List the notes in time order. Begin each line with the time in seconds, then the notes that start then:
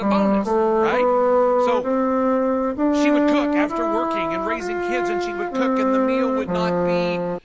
0.00 G3
0.44 A3
0.89 B3
1.82 C4
2.76 D4
3.68 E4
4.59 F4
5.51 C4
6.47 F3